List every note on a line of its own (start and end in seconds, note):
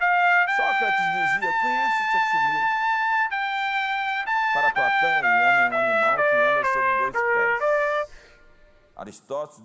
0.00 0.47 F5
0.47 1.41 G5
1.41 3.30 A5
3.30 4.26 G5
4.26 4.74 A5
4.75 5.22 G5
5.23 5.70 F5
5.71 6.17 E5
6.17 6.63 D5
6.63 7.10 C5
7.14 7.60 A#4
7.60 8.08 D5